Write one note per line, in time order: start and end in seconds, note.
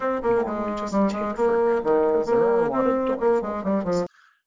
0.00 0.21 C4
0.22 0.45 A#3
0.45 0.91 G#3
0.91 1.12 G3
1.12 1.34 G#3
1.36 1.82 A#3
1.83 2.25 D#3
2.25 2.71 A#3
2.71 3.17 C4
3.19 3.41 A#3
3.41 3.64 G#3
3.64 3.83 G3
3.83 4.06 F3